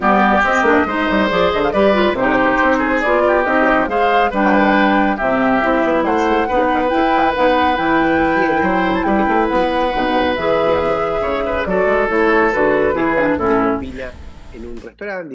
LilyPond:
<<
  \new Staff \with { instrumentName = "flute" } { \time 4/4 \tempo 4 = 139 d''4 dis''2 d''8 dis''16 f''16 | d''4 c''2 d''4 | dis''4 f''4 g''2 | e''2 fis''2 |
g''4 fis''4 g''2~ | g''8. a''16 g''4 fis''2 | e''2. d''4 | cis''4 b'2 a'4 | }
  \new Staff \with { instrumentName = "oboe" } { \time 4/4 g'2 c''2 | b'4 g'4. gis'4 g'8~ | g'4 c''4 b'2 | g'2 c''4 b'4~ |
b'1 | c''4 b'2.~ | b'2 cis''8 b'8 a'4~ | a'2 gis'4 e'4 | }
  \new Staff \with { instrumentName = "clarinet" } { \time 4/4 b4 c'8 d'8 dis'4 gis'4 | g'8 f'8 dis'2 f'4 | dis'4 gis'4 d'2 | c'4 e'2 dis'4 |
e'4 dis'4 e'2~ | e'2. dis'4 | gis'2. fis'4 | e'4 fis'4 e'8 d'8 cis'4 | }
  \new Staff \with { instrumentName = "bassoon" } { \time 4/4 g4 c'8 ais8 gis8 g8 f8 d8 | g4 c4 c'4 b4 | c'4 gis4 g2 | c4 c'8 b8 a4 b4 |
e'4 b4 e2 | fis4 g8 a8 b4 b,4 | e2 cis4 fis8 gis8 | a4 d4 e4 a,4 | }
>>